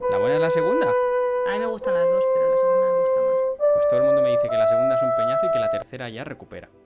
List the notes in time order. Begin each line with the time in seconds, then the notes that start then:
0.00 B4
1.82 C5
3.59 D5
4.49 E5